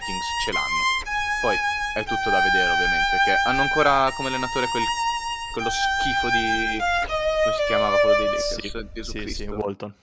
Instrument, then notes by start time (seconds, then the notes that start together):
violin
0.00 A#5
0.52 C6
1.05 G#5
2.06 G5
4.06 A#5
5.59 G5
6.79 F5
7.08 D#5
7.57 D5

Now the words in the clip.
Kings ce l'hanno. Poi è tutto da vedere, ovviamente, che hanno ancora come allenatore quel, quello schifo di... come si chiamava quello dei Lakers? Sì, Gesù sì, sì, Walton.